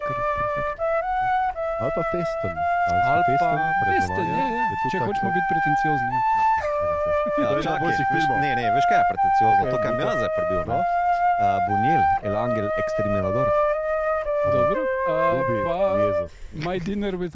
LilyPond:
\new Staff \with { instrumentName = "flute" } { \time 4/4 \tempo 4 = 118 d''4. e''8 fis''4 e''4~ | e''4 f''2 g''4 | a''2 g''2 | a''4 d''2 g''4~ |
g''4 f''4 g''4 dis''4~ | dis''4 f''2 g''4 | dis''2 d''4 dis''4 | d''4 c''2 d''4 | }